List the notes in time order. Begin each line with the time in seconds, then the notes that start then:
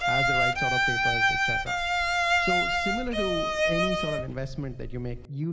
0.00 F5
0.55 G5
1.65 F5
3.12 D#5